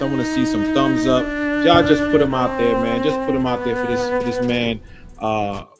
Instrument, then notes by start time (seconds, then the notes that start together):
cello
0.00 D#4
1.15 D4
2.30 C4
3.46 B3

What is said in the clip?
I want to see some thumbs up. Y'all just put him out there, man. Just put him out there for this for this man. Uh,